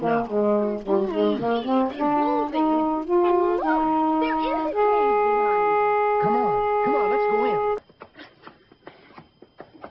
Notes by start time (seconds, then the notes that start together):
0.00 A#3
0.26 G#3
0.82 G3
1.10 G#3
1.38 A#3
1.64 C4
1.96 D4
2.50 D#4
3.04 F4
3.60 D#4
4.71 G#4